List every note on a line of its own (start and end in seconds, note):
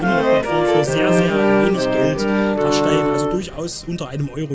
0.00 0.43 A3
0.00 0.45 C4
0.00 0.42 C5
0.00 0.21 F5
0.21 0.42 D#5
0.42 0.87 A#3
0.42 0.86 F4
0.42 0.64 A#4
0.42 0.86 D5
0.66 0.85 A4
0.85 1.07 D#3
0.85 1.28 D#4
0.85 2.55 G4
0.85 1.29 C5
1.07 1.28 F3
1.28 1.72 G3
1.28 1.70 D4
1.28 1.72 A#4
1.72 2.14 C3
1.72 2.15 D#4
1.72 2.16 C5
2.16 2.56 G3
2.16 3.44 D4
2.16 2.55 A#4
2.55 3.41 D3
2.55 3.40 F#4
2.55 3.40 A4